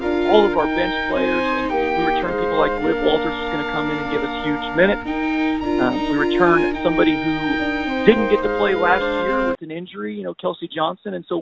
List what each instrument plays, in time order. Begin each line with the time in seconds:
0.00 tuba D4, viola F4, flute A#4, oboe F5
0.56 viola D#4, tuba D#4, oboe G5
1.13 tuba C4, flute C5, oboe G#5
1.69 tuba A#3, flute G4, oboe G5
2.22 tuba G#3, flute C5, oboe F5
2.80 tuba A#3, viola D4, flute A#4
5.05 tuba D#4, viola D#4, oboe G5
5.59 tuba D4, viola F4, oboe A#5
5.90 viola D#4
6.17 viola F4
6.46 oboe G#5
6.72 viola D#4, tuba D#4, oboe G5
7.59 tuba D4
7.86 tuba C4, flute C5
8.15 tuba A#3
8.41 tuba G#3, oboe F5
8.73 flute B4
8.99 viola D4, flute C5
9.26 viola C4